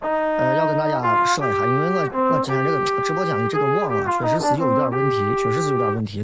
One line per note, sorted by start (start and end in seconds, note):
0.02 1.02 D#4
1.02 1.38 F4
1.40 2.11 G4
2.12 2.47 C4
2.48 3.53 G4
3.53 3.89 G#4
3.89 4.06 G4
4.06 4.23 F4
4.23 4.40 D#4
4.42 4.58 D4
4.58 4.91 C4
4.91 5.97 G4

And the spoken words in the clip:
呃，要跟大家说一下，因为我我今天这个直播间里这个网啊，确实是有一点问题，确实是有点问题。